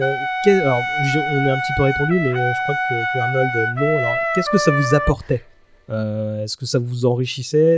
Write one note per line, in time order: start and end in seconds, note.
0.00 2.10 F#5
2.10 2.33 E5
2.34 3.76 F#5
3.76 4.45 E5
4.45 5.16 D5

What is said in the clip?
alors, on est un petit peu répondu, mais je crois que, que Arnold, non. Alors, qu'est-ce que ça vous apportait? Est-ce que ça vous enrichissait?